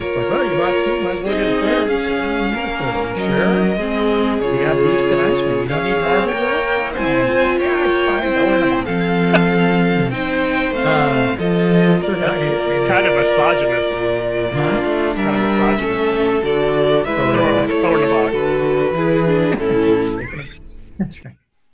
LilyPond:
<<
  \new Staff \with { instrumentName = "violin" } { \time 4/4 \tempo 4 = 95 cis''2 dis''4 f''4~ | f''4 dis''2 cis''4~ | cis''4 f''4 g''4 gis''4 | g''2 f''2 |
g''4 f''4 dis''4 d''4~ | d''1 | e''2 d''4 e''8 d''8 | cis''4 b'2 a'4 | }
  \new Staff \with { instrumentName = "violin" } { \time 4/4 ais'2 gis'2 | ais'2 gis'2~ | gis'4 cis''2 c''4 | cis''4 c''4 a'2 |
c''2 a'4 ais'4~ | ais'2. f'4 | ais'4 a'2 b'4 | a'2 gis'4 e'4 | }
  \new Staff \with { instrumentName = "viola" } { \time 4/4 f'2 dis'4 cis'4~ | cis'2 c'4 f'4~ | f'4 gis'4 ais'4 e'8 f'8~ | f'4 e'4 c'2 |
dis'4 c'4 f'2~ | f'2. d'4~ | d'4 cis'4 fis'4 e'4~ | e'4 fis'4 e'8 d'8 cis'4 | }
  \new Staff \with { instrumentName = "cello" } { \time 4/4 ais2 c'4 cis'4 | ais4 fis4 gis4 cis4~ | cis4 cis'8 c'8 ais4 c'4 | ais4 c'4 f2 |
c'4 a4 f4 ais4~ | ais2 ais,4 ais8 a8 | g4 a4 d4 gis4 | a4 d4 e4 a,4 | }
>>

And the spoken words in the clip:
It's like, well, you bought two, you might as well get a third. It's like, I don't need a third. Are you sure? You got Beast and Iceman. You don't need Marvel Girl? No, I don't need it. Yeah, fine. Throw her in a box. you know. Uh, so That's I, I kind of misogynist. Huh? It's kind of misogynist. I don't know. Throw Throw in a it, box. throw it in a box. It. That's right.